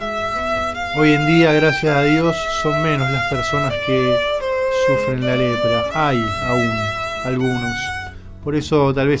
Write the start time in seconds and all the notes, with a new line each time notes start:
0.00 E5
0.74 F5
1.47 G5
1.86 F5
2.24 E5
2.98 F5
3.34 E5
3.69 D5
4.40 C5
5.21 D5
5.91 E5
7.40 F#5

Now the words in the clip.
Hoy en día, gracias a Dios, son menos las personas que sufren la lepra. Hay aún algunos. Por eso tal vez